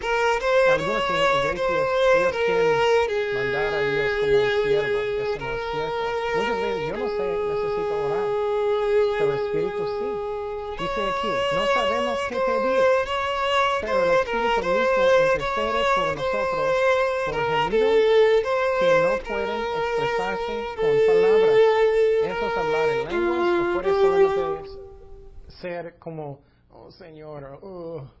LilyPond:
\new Staff \with { instrumentName = "violin" } { \time 4/4 \tempo 4 = 78 ais'8 c''8 cis''4 c''4 ais'4 | gis'2. ais'4~ | ais'4 gis'2.~ | gis'2 cis''2 |
c''4 cis''4 c''8 ais'8 c''4 | cis''4 c''4. ais'8 a'4 | c''4 ais'2 a'4~ | a'4 ais'4 f'4 g'4 | }